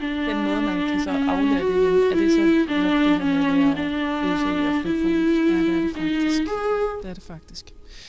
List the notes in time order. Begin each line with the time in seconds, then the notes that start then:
0.00 D4
1.07 C#4
1.59 F#4
2.13 E4
2.68 D4
3.20 C#4
3.76 D4
4.84 E4
5.95 D#4
6.46 G#4